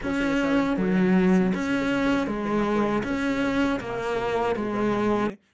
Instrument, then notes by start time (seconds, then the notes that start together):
cello
0.02 C#4
0.76 F#3
1.54 C#4
2.26 G#3
3.03 C#4
3.80 A#3
4.55 G#3